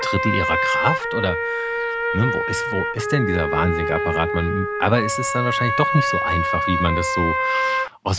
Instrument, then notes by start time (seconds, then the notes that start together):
trumpet
0.00 C5
1.01 A#4
2.97 G#4
4.93 C#5
6.87 C5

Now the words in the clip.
Drittel ihrer Kraft oder Ne, wo, ist, wo ist denn dieser Wahnsinnapparat? Man, aber es ist dann wahrscheinlich doch nicht so einfach, wie man das so aus